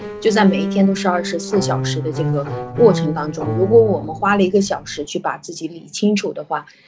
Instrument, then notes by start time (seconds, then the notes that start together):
double bass
0.00 G#3
0.27 G3
1.56 C3
2.15 D3
2.48 B2
2.76 E3
3.43 A2